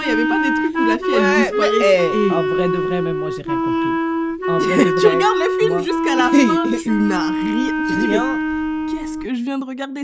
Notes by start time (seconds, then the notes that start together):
0.01 D#4
0.72 E4
0.99 F#4
1.48 G#4
1.94 F#4
3.45 E4
4.38 F#4
5.84 E4
6.84 D#4